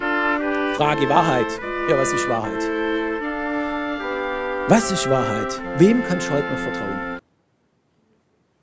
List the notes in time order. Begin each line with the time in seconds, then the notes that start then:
0.00 D4 F4 A4
0.39 G4 B4
0.78 A3 E4 C5
0.84 A4
1.57 G#3 F4 B4 D5
2.41 A3 E4 A4 C5
3.19 D4 F5
3.99 B3 G4
4.80 C4 E5
5.59 F3 A4 F5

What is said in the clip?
Frage Wahrheit. Ja, was ist Wahrheit? Was ist Wahrheit? Wem kannst du heute noch vertrauen?